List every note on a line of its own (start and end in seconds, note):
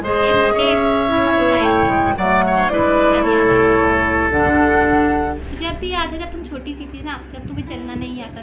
0.00 0.54 G#3
0.00 1.07 G#4
0.00 0.53 C5
0.00 0.58 D#5
0.53 1.36 C#4
0.53 2.14 C#5
0.53 1.62 E5
1.07 2.15 E4
1.36 1.58 B3
1.58 1.85 A3
1.58 2.16 G5
1.88 2.15 G#3
2.17 2.71 F#3
2.17 2.70 A3
2.17 2.44 D5
2.17 2.69 F#5
2.46 2.72 C#5
2.69 3.24 G#3
2.69 4.30 E4
2.69 3.23 B4
2.69 3.22 D5
3.22 3.78 A3
3.22 5.37 A4
3.22 4.30 C#5
3.80 4.30 A2
4.30 5.37 D3
4.30 5.40 D4
4.30 5.38 F#5